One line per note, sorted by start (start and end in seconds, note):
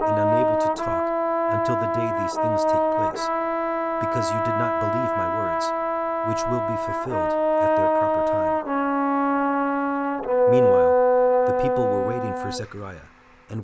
0.00 0.76 D#4
0.76 2.34 E4
2.34 3.13 D#4
3.14 7.09 E4
7.09 8.65 D#4
8.65 10.23 C#4
10.24 12.61 B3